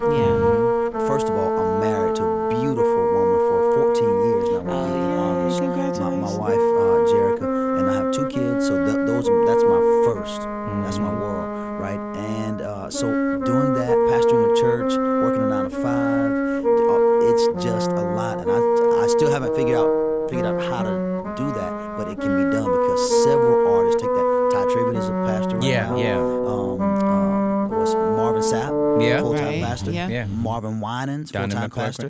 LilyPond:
\new Staff \with { instrumentName = "bassoon" } { \time 4/4 \tempo 4 = 65 ais4 a2 ais4~ | ais4 f2 ais4 | c'4 cis'4 ais4 gis4~ | gis2 cis'8 c'8 ais4 |
c'4 cis'4 ais4 f4 | ais4 dis4 f8 fis8 gis4 | cis'8 b8 ais4 b4 fis4 | b,4 g4 a4 d4 | }